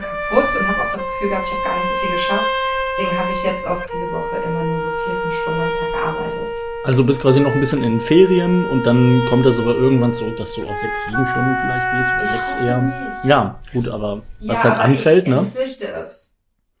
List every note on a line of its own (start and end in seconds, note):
0.00 0.97 D5
0.97 3.87 C5
3.88 7.25 A#4
7.25 7.73 A4
7.76 10.66 A#4
10.66 11.12 G#4
11.12 13.54 F#4